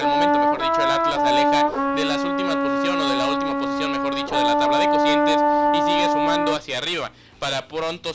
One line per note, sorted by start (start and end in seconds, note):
0.00 0.57 D4
0.58 1.15 E4
1.15 1.72 D4
1.74 4.31 C#4
4.32 6.58 D4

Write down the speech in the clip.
el momento, mejor dicho, el Atlas aleja de las últimas posiciones o de la última posición, mejor dicho, de la tabla de cocientes y sigue sumando hacia arriba para pronto